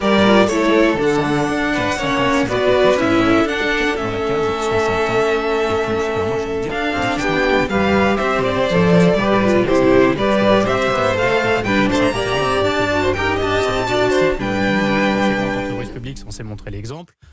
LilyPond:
<<
  \new Staff \with { instrumentName = "violin" } { \time 4/4 \tempo 4 = 121 d''4 cis''4 fis''2~ | fis''4 d''4 e''4 fis''4 | e''1~ | e''4. f''4 g''4 f''8~ |
f''8 e''8 d''2~ d''8 c''8~ | c''8 d''4 e''4 f''4 g''8 | a''16 ais''4~ ais''16 a''4 g''8 a''4~ | a''4 g''2. | }
  \new Staff \with { instrumentName = "violin" } { \time 4/4 ais'4 a'2~ a'8 b'8 | cis''4 b'4. a'4.~ | a'1~ | a'2~ a'8 g'4 b'8~ |
b'8 c''2 b'4 g'8~ | g'8 b'4 c''2 b'8 | c''8 d''4.~ d''16 c''16 ais'8 dis''4 | d''8 c''8 b'2. | }
  \new Staff \with { instrumentName = "viola" } { \time 4/4 g'8 f'8 e'4 d'2 | cis'4 fis'4 e'4 d'4 | cis'1~ | cis'4. d'2 g'8~ |
g'4. a'4 g'8 f'8 e'8~ | e'8 g'2 a'4 d'8~ | d'8 g'4. fis'8 g'4. | fis'4 d'2. | }
  \new Staff \with { instrumentName = "cello" } { \time 4/4 g4 a4 d4 d'4 | ais4 b4 cis'4 d'4 | a1~ | a4. d'8 c'8 b4 g8~ |
g8 c'4 f4 g4 c8~ | c8 g4 c'8 b8 a4 g8 | a8 ais8 c'8 d'4 dis'8 d'8 c'8 | d'4 g2. | }
>>